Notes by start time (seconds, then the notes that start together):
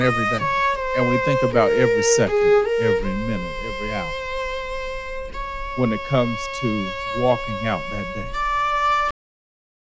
0.00 D#5
0.38 C#5
0.76 C5
1.52 A#4
2.28 G#4
2.65 A#4
3.03 C5
5.33 C#5
8.34 D5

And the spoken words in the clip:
every day? and we think about every second, every minute, every hour when it comes to walking out that day.